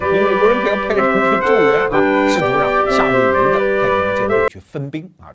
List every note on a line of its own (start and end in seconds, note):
0.00 0.94 G3
0.00 1.42 G4
0.00 0.93 B4
0.00 0.94 D5
0.94 1.42 C4
0.94 1.91 C5
0.94 1.41 E5
1.41 1.91 A3
1.41 1.89 A4
1.41 1.88 F#5
1.90 2.36 G3
1.90 2.38 D4
1.90 2.38 B4
1.90 2.85 G5
2.36 2.83 B3
2.36 4.48 G4
2.36 3.11 D5
2.85 3.33 C4
2.85 3.33 E5
3.12 3.58 C5
3.33 4.28 G3
3.33 4.28 D5
3.58 4.29 B4
4.28 4.48 A3
4.28 4.48 C5
4.28 4.48 E5